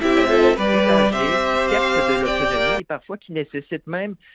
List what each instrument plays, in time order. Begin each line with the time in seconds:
0.00 cello C4, viola E4, violin G4 E5
0.27 viola F4, violin A4
0.56 cello G3, viola G4, violin B4 D5
1.12 cello C4, violin C5 E5
1.67 violin F5
2.25 violin D5 G5
2.52 cello A#3